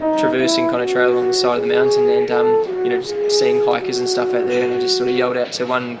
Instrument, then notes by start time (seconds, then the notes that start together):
horn
0.00 D#4
0.39 E4
0.76 F#4
1.53 G#4
2.28 A4
2.65 F#4
3.04 G#4
3.78 F#4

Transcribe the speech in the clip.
traversing kind of trail along the side of the mountain and um, you know just seeing hikers and stuff out there and I just sort of yelled out to one